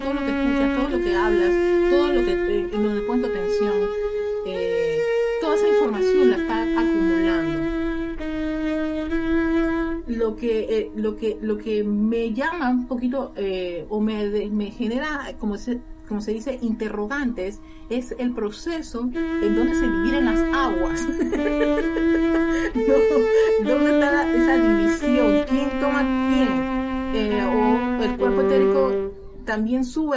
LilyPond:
\new Staff \with { instrumentName = "viola" } { \time 4/4 \tempo 4 = 66 cis'4 f'2 gis'4~ | gis'4 ais'4 gis'8 fis'8 e'4~ | e'4 dis'4 e'4 dis'4~ | dis'1~ |
dis'1~ | dis'4 e'2~ e'8 d'8 | e'4 a'4 d'8 e'4 d'8 | c'2 b4 g4 | }